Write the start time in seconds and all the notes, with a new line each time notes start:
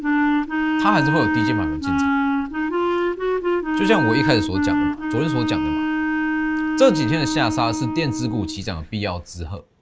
0.00 D4
0.47 D#4
1.79 C#4
2.50 D#4
2.70 F4
3.17 F#4
3.41 F4
3.62 D#4
4.50 D4
4.97 D#4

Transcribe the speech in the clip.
它还是会有低阶买盘进场。就像我一开始所讲的嘛，昨天所讲的嘛，这几天的下杀是电子股起涨的必要之二，